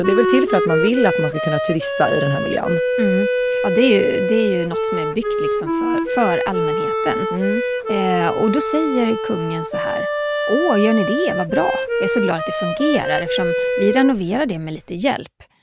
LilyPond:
\new Staff \with { instrumentName = "clarinet" } { \time 4/4 \tempo 4 = 136 fis'4 gis'8 ais'8 b'4 dis''4 | cis''2 b'2~ | b'2~ b'8. a'4 gis'16~ | gis'8. e'4 b'4 a'4~ a'16~ |
a'8. b'4 a'2~ a'16~ | a'2 d''2~ | d''2 c''4 ais'4 | dis''4 d''8 c''8 b'2 | }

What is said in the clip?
Och det är väl till för att man vill att man ska kunna turista i den här miljön. Mm. Ja, det, är ju, det är ju något som är byggt liksom för, för allmänheten. Eh, och då säger kungen så här. Åh, gör ni det? Vad bra. Jag är så glad att det fungerar eftersom vi renoverar det med lite hjälp.